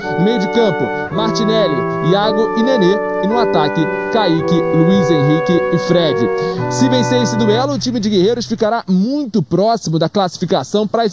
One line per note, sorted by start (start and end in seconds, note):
0.00 1.10 F#3
0.00 1.10 D4
0.00 1.10 A4
0.00 1.09 F#5
1.10 2.23 E3
1.10 2.20 E4
1.10 2.19 G4
1.10 2.19 C#5
2.19 3.32 F#3
2.19 4.37 D4
2.19 3.28 A4
2.19 3.30 D5
3.30 3.83 G3
3.30 5.48 G4
3.30 4.38 B4
3.83 4.38 F#3
4.37 4.93 E3
4.37 6.01 B3
4.37 6.56 C#5
4.94 5.48 C#3
5.48 6.57 F#3
5.48 7.66 F#4
6.02 6.57 A#3
6.57 7.66 B2
6.57 7.68 D4
6.57 7.66 B4